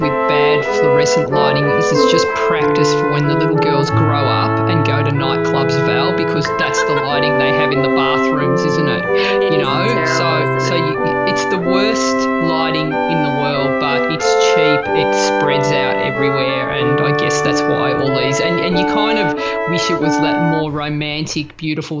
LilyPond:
<<
  \new Staff \with { instrumentName = "trumpet" } { \time 4/4 \tempo 4 = 93 e''2 d''4 c''4 | b'4. a'2~ a'8 | b'2 c''4 d''4 | e''4 d''2 c''4~ |
c''4 d''4 e''2 | g''4 e''4 f''4 g''4 | e''4. d''2~ d''8 | e''4 fis''4 e''4 fis''4 | }
  \new Staff \with { instrumentName = "horn" } { \time 4/4 a'4 b'4 c''8 b'4 a'8~ | a'4 gis'4 e'2 | gis'2 a'4 g'4~ | g'4 a'4 g'2~ |
g'1~ | g'4 c''8 b8 c''4 b'4~ | b'4 a'2.~ | a'1 | }
  \new Staff \with { instrumentName = "trombone" } { \time 4/4 c'4 b4 a8 b8 c'8 e'8 | f'4 e'8 d'8 cis'2 | e'2. d'4 | c'2 b4 e'4~ |
e'4 d'4 c'2 | d'4 g'4 a'4 d'4~ | d'4 cis'4 fis'2 | e'4 d'4 e'4 d'4 | }
  \new Staff \with { instrumentName = "tuba" } { \time 4/4 a4 gis4 fis8 gis8 a4 | d4 e4 a,2 | e2 a4 b4 | c'4 f4 g4 c4~ |
c4 b4 c'2 | b4 c'8 b8 a4 g4~ | g4 a4 d4 d'4 | cis'4 d'4 cis'4 d'4 | }
>>